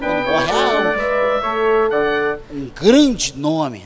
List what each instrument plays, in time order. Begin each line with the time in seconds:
0.00 bassoon B3, horn D4, trumpet B4, oboe G5
0.24 horn E4, trumpet C#5
0.47 bassoon A3, horn F#4, trumpet D5, oboe F#5
0.71 horn D4
0.94 bassoon G#3, horn B4, oboe E5
1.42 bassoon A3, horn A4, trumpet C#5
1.90 bassoon D3, trumpet D5, oboe F#5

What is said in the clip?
quando morre, ah, um, um grande nome,